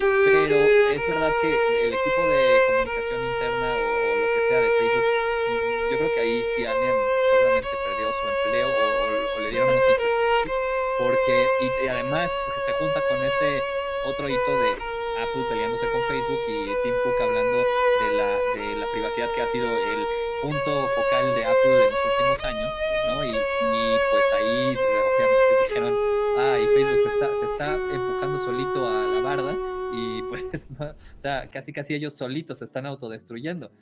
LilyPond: \new Staff \with { instrumentName = "violin" } { \time 4/4 \tempo 4 = 63 g'8 gis'8 ais'4 c''4 ais'4~ | ais'2. c''4 | cis''2 c''8 ais'8 c''4~ | c''8 cis''2~ cis''8 b'8 ais'8~ |
ais'4. b'2 ais'8~ | ais'4. cis''4 c''8 cis''8 dis''8~ | dis''8 cis''4. c''4 gis'4~ | gis'4 fis'2. | }